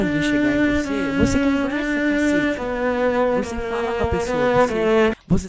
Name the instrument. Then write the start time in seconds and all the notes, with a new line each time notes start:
cello
0.00 D4
0.84 C#4
1.70 D4
2.57 B3
3.43 A#3
4.27 B3
4.68 A3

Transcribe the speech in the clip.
alguém chegar em você, você conversa, cacete. Você fala com a pessoa, você você